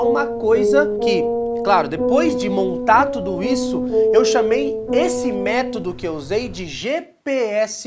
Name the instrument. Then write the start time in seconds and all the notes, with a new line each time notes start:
tuba
0.00 A#3
0.53 G#3
0.99 A#3
1.97 B3
2.95 C#4
3.42 B3
3.90 A3
4.87 B3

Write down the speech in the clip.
uma coisa que Claro, depois de montar tudo isso, eu chamei esse método que eu usei de GPS